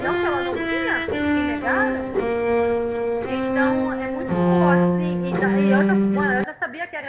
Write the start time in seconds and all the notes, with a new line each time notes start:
0.00 F4
0.55 E4
1.12 D4
1.61 C4
2.19 A#3
3.24 C4
4.29 F3
5.38 G3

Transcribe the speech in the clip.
não, que ela não tinha, e negaram. Sim, sim. Então é muito assim, e, da- e eu, já, bom, eu já sabia que era